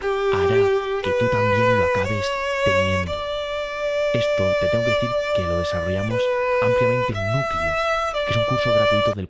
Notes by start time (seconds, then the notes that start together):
0.01 G4
1.02 B4
2.04 C#5
3.06 D5
6.10 B4
7.14 E5
8.13 D5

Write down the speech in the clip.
hará que tú también lo acabes teniendo. Esto te tengo que decir que lo desarrollamos ampliamente en Núcleo, que es un curso gratuito del